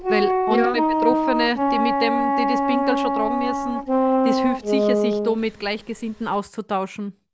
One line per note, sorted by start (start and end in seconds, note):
0.00 0.72 F#4
0.72 1.49 D#4
1.52 3.83 C#4
3.84 4.59 C4
4.59 5.36 G#3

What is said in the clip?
Weil andere ja. Betroffene, die mit dem, die das Pinkel schon tragen müssen, das hilft sicher, sich da mit Gleichgesinnten auszutauschen.